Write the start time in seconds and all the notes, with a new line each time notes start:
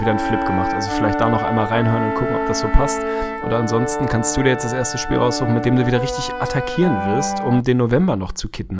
0.00 C#4 E4 A4 G5
0.84 D4 F#5
1.69 A3 C#4 E5
3.39 D3 D4 F#5
5.07 D4
5.93 B3 B4
6.78 G3 G5